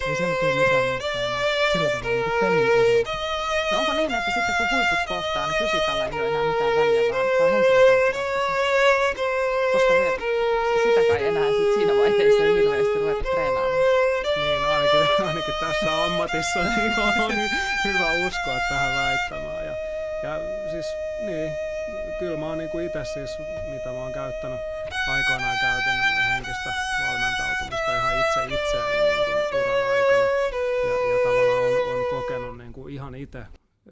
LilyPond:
\new Staff \with { instrumentName = "violin" } { \time 4/4 \tempo 4 = 59 c''4 d''4 ais'4 dis''4 | f''4 dis''4 ais'4 c''4 | cis''4 c''4 ais'4 gis'4~ | gis'4 c''4 d''4 dis''4 |
f''4 g''4 f''4 dis''4~ | dis''1~ | dis''8 fis''8 g''4 fis''4~ fis''16 e''8. | d''4 cis''4 b'2 | }